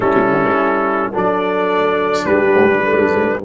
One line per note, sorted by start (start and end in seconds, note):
0.00 1.12 G3
0.00 1.12 C#4
0.00 1.12 E4
0.00 1.12 A4
1.12 2.28 F#3
1.12 3.39 D4
1.12 2.25 A4
1.12 2.25 D5
2.25 3.40 G3
2.25 2.81 G4
2.25 3.38 B4
2.84 3.40 A4